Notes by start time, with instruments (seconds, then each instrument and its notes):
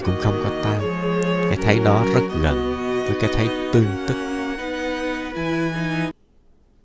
0.00 viola A#3, violin F#4 D#5
0.06 cello D#3
0.78 cello F3, viola G#3, violin G#4 C#5
1.53 cello F#3, viola C#4, violin F#4 A#4
2.29 cello B2, viola B3, violin D#5
3.04 cello B3, viola D#4
3.81 cello A#3, viola C#4, violin F#5
4.57 cello B3, viola D#4, violin B4
5.33 cello E3, viola E4, violin G#5
5.75 viola D#4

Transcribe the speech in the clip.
cũng không có ta cái thấy đó rất gần với cái thấy tương tức.